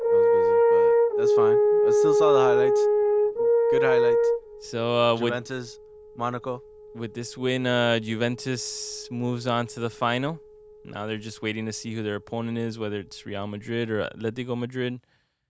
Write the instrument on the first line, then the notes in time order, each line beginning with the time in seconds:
horn
0.00 A#4
1.10 G#4
3.35 A#4
4.41 G#4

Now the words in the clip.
I was busy, but that's fine. I still saw the highlights. Good highlights. So uh, with Juventus, Monaco. with this win, uh, Juventus moves on to the final. Now they're just waiting to see who their opponent is, whether it's Real Madrid or Atletico Madrid.